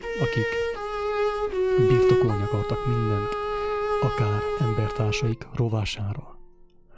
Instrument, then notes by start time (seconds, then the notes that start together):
viola
0.02 A#4
0.75 G#4
1.52 F#4
2.28 G#4